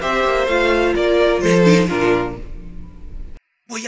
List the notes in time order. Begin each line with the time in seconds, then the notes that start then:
0.00 C4 G4 C5 E5
0.24 A#3
0.46 A3 F4 F5
0.95 A#3 A#4 D5
1.41 F3 A4 C5
1.64 D#4
1.88 A#2 D4 F4 A#4